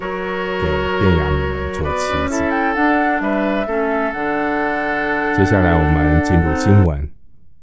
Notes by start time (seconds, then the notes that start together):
0.00 F#3 F#4 A#4 C#5
1.83 B3 B4 D5
2.08 C#4
2.29 E4 A4 E5
2.50 G5
2.74 D4 F#5
3.20 G3 B4 E5
3.66 A3 C#4 A4
4.12 D3 D4 F#5
5.96 D4
6.43 C4 D#4